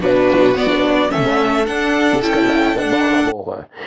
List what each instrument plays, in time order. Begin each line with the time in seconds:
0.00 cello B2, viola D4, violin F#4 B4
0.55 viola B3, cello B3, violin D5
0.66 viola D4
1.09 cello A3, viola C#4, violin A4 E5
1.66 viola D4, cello D4, violin F#5
2.21 cello C#4, viola E4, violin G5
2.76 cello D4, viola D4, violin F#5